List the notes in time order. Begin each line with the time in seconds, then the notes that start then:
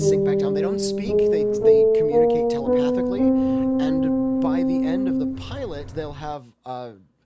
0.00 G3
1.07 G#3
1.61 A3
2.11 A#3
2.65 B3
3.18 C4